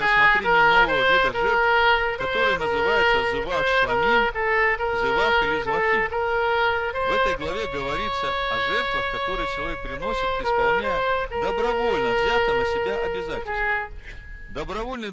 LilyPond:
\new Staff \with { instrumentName = "oboe" } { \time 4/4 \tempo 4 = 138 gis'4 ais'4 c''4 ais'4~ | ais'4 c''4 ais'2 | c''4 ais'4 a'4 ais'4~ | ais'4 a'4 ais'2 |
c''4 cis''2.~ | cis''2. c''4 | ais'4 c''4 ais'2~ | ais'2. gis'4 | }